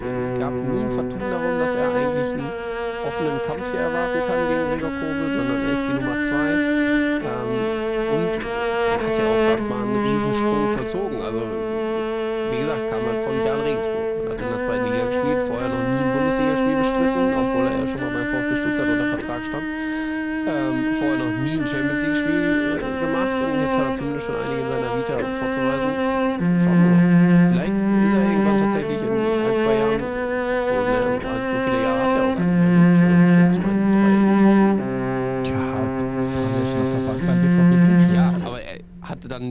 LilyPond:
\new Staff \with { instrumentName = "cello" } { \time 4/4 \tempo 4 = 50 b,4 b4 ais4 b4 | cis'4 d'4 a4 ais8 a8 | gis4 a2. | b4 c'2 d'4 |
dis'2 d'4 c'4 | ais4 c'4 f4 g4 | a4 b4 c'4 f4 | g4 c2 f4 | }